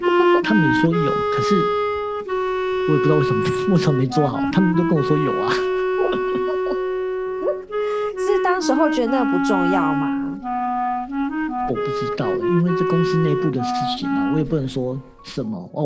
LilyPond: \new Staff \with { instrumentName = "clarinet" } { \time 4/4 \tempo 4 = 133 f'4 dis'4 gis'2~ | gis'4 fis'2.~ | fis'4 b8 cis'8 dis'8 e'8 fis'4~ | fis'1~ |
fis'4 gis'4 fis'4 dis'4 | cis'2. b4~ | b8 cis'8 dis'8 b8 gis'4 fis'8 f'8 | fis'2 b4 cis'4 | }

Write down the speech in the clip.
他们说有，可是我也不知道为什么为什么没做好，他们都跟我说有啊。是当时候觉得那个不重要吗？我不知道哎，因为这公司内部的事情啊，我也不能说什么哦。